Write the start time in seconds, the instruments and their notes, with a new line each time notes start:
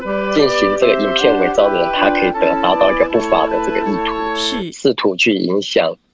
0.00 bassoon G3, clarinet G4, oboe B4, flute D5
0.39 bassoon B3, oboe D5
0.80 bassoon C4, oboe C5, flute E5
1.18 bassoon D4, flute F#5
1.55 bassoon E4, oboe B4, flute G5
1.95 bassoon D4, clarinet F4
2.33 bassoon C#4, clarinet E4, oboe A4, flute A5
2.70 bassoon B3, oboe D5
2.87 flute G#5
3.08 bassoon A3, oboe C#5, flute A5
3.50 oboe B4
3.85 oboe C#5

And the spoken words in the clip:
进行这个影片伪造的人，他可以得达到一个不法的这个意图，是试图去影响